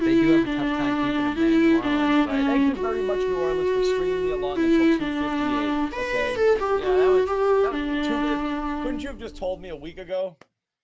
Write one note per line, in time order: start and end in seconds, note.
0.00 0.45 E4
0.45 1.36 D4
1.36 1.81 E4
1.83 2.27 D4
2.27 2.73 C#4
2.75 4.55 F#4
4.55 4.99 E4
4.99 5.90 D4
5.92 6.36 B4
6.36 6.58 A4
6.59 6.82 G4
6.82 7.27 F#4
7.27 7.71 G4
7.71 9.08 D4